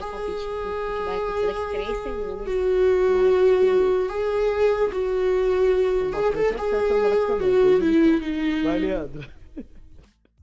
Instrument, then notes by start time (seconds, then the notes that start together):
viola
0.00 G#4
2.46 F#4
4.09 G#4
4.92 F#4
6.13 G#4
6.34 A4
6.58 G#4
7.40 F#4
7.80 E4
8.20 D#4